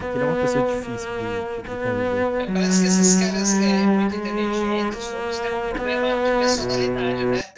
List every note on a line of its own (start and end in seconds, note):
0.00 0.82 B3
0.82 1.64 A#3
1.67 2.47 B3
2.47 3.29 F#3
3.29 4.11 G3
4.11 4.92 G#3
4.92 5.75 A#3
5.77 6.58 B3
6.58 7.40 B2